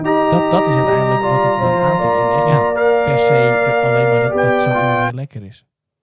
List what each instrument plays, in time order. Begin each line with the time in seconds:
0.00 tuba D#4, trombone G4, horn D#5, trumpet A#5
0.82 tuba G3
1.22 trombone F4, horn D5
1.59 tuba F3, horn C5
1.98 tuba A#3, horn D5
2.74 trombone A#4, trumpet F5
4.29 tuba B3, trombone G4
4.37 trumpet G5
4.73 trombone F4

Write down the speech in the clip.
dat, dat is uiteindelijk wat het dan aantikt. En echt Ja. niet per se de, alleen maar dat, dat zo'n iemand heel lekker is.